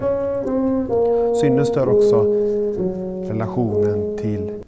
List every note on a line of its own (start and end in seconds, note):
0.00 0.45 C#4
0.45 0.89 C4
0.89 1.81 A#3
1.85 2.77 G#3
2.77 3.69 F#3
3.69 4.61 G#3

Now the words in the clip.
Synden stör också relationen till